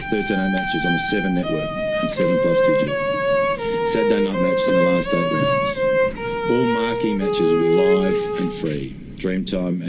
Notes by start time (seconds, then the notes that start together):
0.00 G5
1.43 D#5
2.15 C5
2.87 C#5
3.57 A#4
4.32 C5
5.04 C#5
5.75 C5
6.15 A#4
7.18 G#4